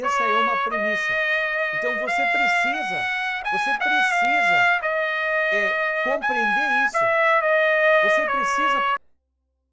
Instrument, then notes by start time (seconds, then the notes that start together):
trumpet
0.02 C#5
0.70 D#5
2.07 F5
2.73 F#5
3.44 G#5
3.80 F#5
4.11 F5
4.82 D#5
6.21 G#5
6.93 E5
7.41 D#5
8.27 C#5